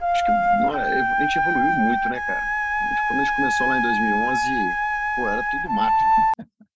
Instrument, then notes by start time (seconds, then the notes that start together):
flute
0.00 F5
0.72 G5
2.13 G#5
5.67 A5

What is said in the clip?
Acho que não, é, a gente evoluiu muito, né, cara? A gente, quando a gente começou lá em 2011, pô, era tudo mato. Né?